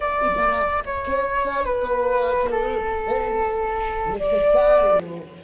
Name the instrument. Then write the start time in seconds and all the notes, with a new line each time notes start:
flute
0.00 D5
0.85 C#5
1.65 B4
2.50 A4
4.18 D5